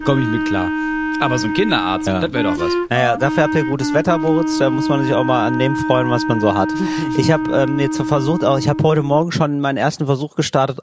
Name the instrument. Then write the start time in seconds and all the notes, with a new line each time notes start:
clarinet
0.00 D#4
2.32 D4
2.56 F4
2.92 A#3
3.17 D#4
3.77 D4
4.02 D#4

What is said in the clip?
Komme ich mit klar. Aber so ein Kinderarzt, ja. das wäre doch was. Naja, dafür habt ihr gutes Wetter, Moritz. Da muss man sich auch mal an dem freuen, was man so hat. ich habe ähm, jetzt versucht, auch ich habe heute Morgen schon meinen ersten Versuch gestartet,